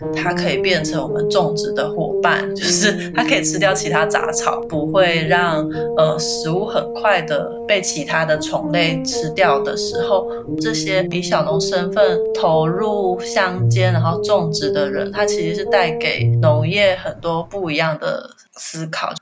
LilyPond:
\new Staff \with { instrumentName = "tuba" } { \time 4/4 \tempo 4 = 115 dis8 f8 g8 dis8 gis2 | g4 f4 dis4 gis4 | ais4 dis8 f8 g8 dis8 ais4~ | ais1 |
dis'8 d'8 c'8 ais8 gis4 ais4 | dis4 f4 g4 a4 | ais2 ais,4 gis4 | g4 gis4 ais4 ais,4 | }